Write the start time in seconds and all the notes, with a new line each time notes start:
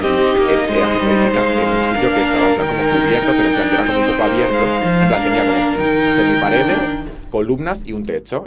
0.00 C4 D#4 G4 D#5
0.37 A#3
0.68 G#3 C5
1.00 G3
1.31 G#3 F5
1.94 A#3 D4 A#4
2.58 D#3 D#4 G5
3.22 D#4
3.53 D4
3.86 C4 C5
4.18 A#3
4.49 G#3 F5
4.84 F3
5.11 A#3 D4 A#4
5.78 D#3 D#4 G5
6.45 D4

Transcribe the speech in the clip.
mm, eh, eh, haciendo hípica en un sitio que estaba en plan como cubierto, pero en plan que era como un poco abierto. En plan tenía como mm, semiparedes, columnas y un techo.